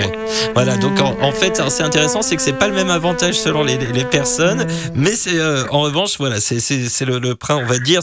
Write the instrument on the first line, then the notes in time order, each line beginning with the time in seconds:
cello
0.00 A3
0.55 G3
1.11 A3
1.67 B3
2.20 C4
3.04 B3
3.29 A3
3.87 B3
4.41 E3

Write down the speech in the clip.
mois. Voilà, donc en, en fait, c'est intéressant, c'est que c'est pas le même avantage selon les, les personnes, mais c'est euh, en revanche, voilà, c'est le, le on va dire,